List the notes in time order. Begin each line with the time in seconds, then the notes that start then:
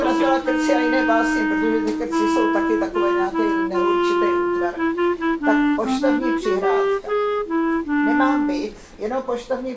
0.00 E4
0.42 D#4
2.07 E4
2.91 F4
3.30 E4
3.70 F4
4.75 E4
4.94 F4
5.17 E4
5.38 D4
5.81 C4
5.99 D4
6.19 E4
6.41 F#4
6.59 G4
7.05 G#4
7.46 E4
7.84 D4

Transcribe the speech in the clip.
prostě... nazvala krci a jiné básně, protože ty krci jsou taky takové nějaký neurčitý útvar. Tak poštovní přihrádka. Nemám byt, jenom poštovní